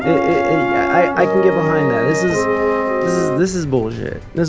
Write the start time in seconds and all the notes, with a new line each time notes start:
0.00 C#4 F4 F5
1.14 F#3 A#4 D#5
2.28 G#3 C4 G#4
2.86 F#4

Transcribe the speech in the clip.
it, it, it, I, I can get behind that. This is, this is, this is bullshit. This